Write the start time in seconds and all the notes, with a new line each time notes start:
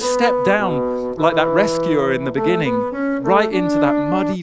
0.00 B3
0.57 B2
1.16 E3
2.35 A3
2.63 B3
2.91 C#4
3.23 A3
3.50 D4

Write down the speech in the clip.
step down like that rescuer in the beginning, right into that muddy